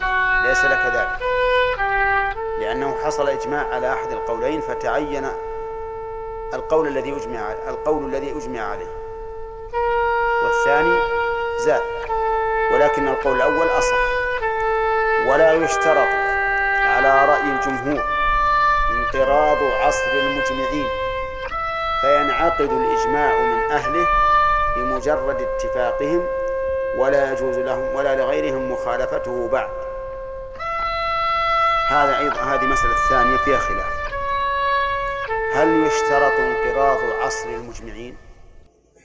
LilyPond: \new Staff \with { instrumentName = "oboe" } { \time 4/4 \tempo 4 = 51 fis'4 b'8 g'8 a'2~ | a'1~ | a'16 ais'2 a'4 b'8.~ | b'16 a'4 g'2 d''8.~ |
d''16 c''2 e''4 a'8.~ | a'16 d''4 c''2~ c''8.~ | c''2 e''4. d''8~ | d''4 cis''4 a'2 | }